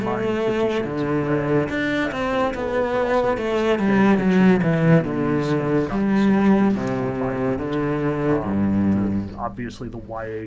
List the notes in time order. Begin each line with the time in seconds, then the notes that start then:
0.00 A3
0.84 D3
1.69 D4
2.11 C4
2.54 B3
3.37 A3
3.79 G3
4.18 F#3
4.62 E3
5.04 D3
5.90 G3
6.75 C3
7.58 D3
8.44 G2